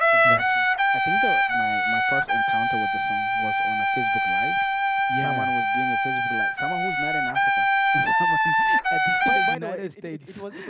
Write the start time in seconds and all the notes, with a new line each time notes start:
0.00 E5
0.38 F#5
0.78 G5
1.49 F#5
2.28 G5
6.57 F#5
7.34 G5
8.05 A5
8.84 F#5
9.20 G5